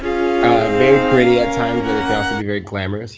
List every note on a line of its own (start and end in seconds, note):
0.00 0.60 C#4
0.00 0.62 F4
0.00 1.21 G#4
0.00 1.82 F5
0.61 1.21 C4
0.61 1.18 D#4
1.18 2.42 A#3
1.18 2.38 C#4
1.18 2.42 A#4
1.82 2.42 F#5